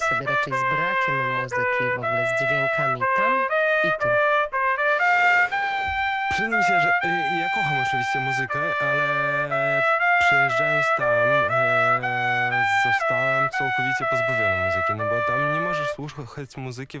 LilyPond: \new Staff \with { instrumentName = "trumpet" } { \time 4/4 \tempo 4 = 120 e''8 d''8 c''2 b'4 | e''2 c''4 dis''4 | d''4 c''8 d''8 f''4 g''4~ | g''4 f''4 g''2~ |
g''4 d''2 e''4 | f''4 e''4 d''4 e''4 | fis''4 g''4 e''4 fis''4 | e''2 d''2 | }